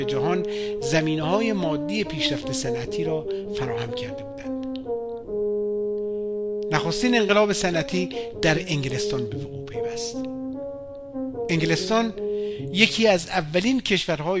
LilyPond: \new Staff \with { instrumentName = "tuba" } { \time 4/4 \tempo 4 = 148 gis2 ais4 c'4 | d'4 dis'8 d'8 c'8 ais8 gis8 ais8 | g8 gis8 ais8 b8 cis'4 c'4 | ais4 gis2.~ |
gis2. cis'8 c'8 | ais8 gis8 fis4 gis4 cis4 | ais4 c'4 cis'4. c'8 | ais8 gis8 fis4 gis4 cis4 | }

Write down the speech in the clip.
جهان زمینه های مادی پیشرفت صنعتی را فراهم کرده بودند. نخستین انقلاب صنعتی در انگلستان به وقوع پیوست. انگلستان یکی از اولین کشورهای